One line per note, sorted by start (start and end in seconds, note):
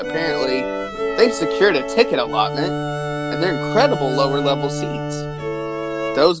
0.00 0.23 B3
0.00 0.90 D4
0.00 0.90 B4
0.00 0.47 F#5
0.25 0.46 A3
0.46 0.91 G3
0.46 2.26 E5
0.90 2.24 A3
0.90 2.24 C#4
0.90 6.28 A4
2.24 5.37 D3
2.24 5.37 D4
2.24 5.38 F#5
5.37 6.28 A3
5.37 6.27 E4
5.37 6.27 C#5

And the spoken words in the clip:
apparently they've secured a ticket allotment, and they're incredible lower level seats. Those